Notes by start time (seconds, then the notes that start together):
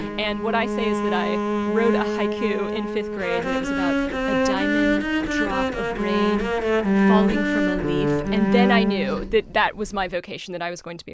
0.00 G#3
3.20 A#3
3.43 C4
3.63 C#4
4.12 C4
4.57 D4
5.01 D#4
5.27 D4
5.50 C4
5.73 A#3
5.96 G#3
6.40 A#3
6.62 A3
6.83 G3
7.32 D4
7.82 D3
8.24 G3